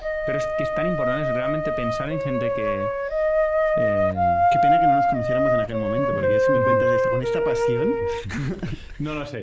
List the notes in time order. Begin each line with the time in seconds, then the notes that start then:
0.00 D#5
2.08 C#5
3.08 D#5
4.14 F5
5.13 D#5
5.70 C#5
6.22 C5
7.21 A#4